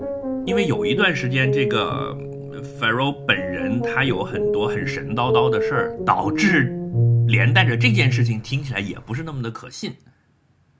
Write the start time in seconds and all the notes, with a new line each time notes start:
0.00 C#4
0.22 C4
0.47 A#3
0.72 G#3
0.94 F#3
1.41 G#3
1.90 C#3
3.34 C#4
3.58 C4
3.80 A#3
4.06 F#3
4.33 G#3
4.77 C#3
5.26 A3
5.73 A#3
5.97 F#3
6.22 D#3
6.46 F3
6.92 A#2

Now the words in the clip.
因为有一段时间这个 Farrow 本人他有很多很神叨叨的事儿，导致 连带着这件事情听起来也不是那么的可信。